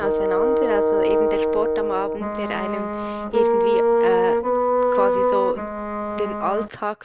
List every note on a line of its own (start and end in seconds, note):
0.00 2.19 D#3
2.19 3.30 G#3
3.32 4.42 A#3
4.42 5.53 B3
5.56 6.67 G#3